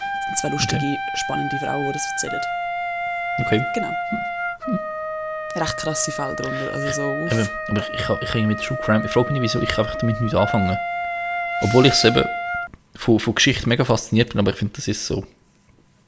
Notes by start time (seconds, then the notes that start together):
0.00 G5
2.26 F5
4.60 D#5
10.37 F5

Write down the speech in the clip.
Es sind zwei lustige, spannende Frauen, die das erzählen. Okay. Genau. Recht krasse Fälle drunter. Also so, uff. Aber ich, ich, ich kann mit True Crime, ich frage mich nicht, wieso ich einfach damit nicht anfangen. Obwohl ich es eben von, von Geschichte mega fasziniert bin, aber ich finde, das ist so.